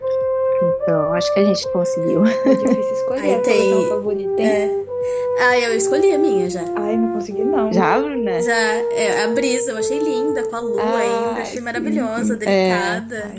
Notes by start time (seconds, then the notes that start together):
0.00 C5
0.80 D5
1.62 C5
3.22 B4
4.05 G4
4.87 B4
5.67 G4
6.47 F4
7.29 G4
7.70 A4
8.12 A#4
9.73 A4
10.57 A#4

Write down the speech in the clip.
Então, acho que a gente conseguiu. É difícil escolher Aí a tem... coleção favorita, hein? É. Ah, eu escolhi a minha já. Ai, não consegui não. Já, Bruna? Já. É, a brisa, eu achei linda, com a lua ah, ainda. Achei maravilhosa, delicada, é.